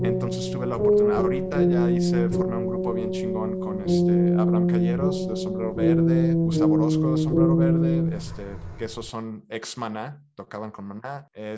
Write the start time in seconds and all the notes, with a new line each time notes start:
0.00 F#3
0.77 G#3
1.17 F#3
1.54 F3
2.31 F#3
3.85 F3
5.00 F#3
5.77 E3
6.51 D#3
7.32 E3